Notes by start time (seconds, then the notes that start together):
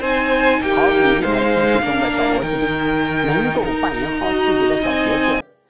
0.00 C4 D#4 C5 G#5
0.61 A#3 G4 G5
1.21 G#3 C5 F5
1.81 A#3 D4 A#4
2.42 D#3 D#4 G5
3.64 D#4 A#5
4.21 F#4 D#5
4.80 C4 D#4 G#5